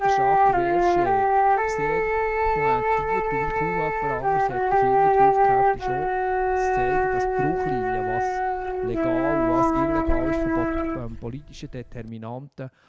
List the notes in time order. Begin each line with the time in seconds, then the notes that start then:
0.00 G4
0.53 F4
1.05 G4
1.57 A4
4.22 G4
4.49 F#4
4.70 G4
5.79 F#4
8.92 E4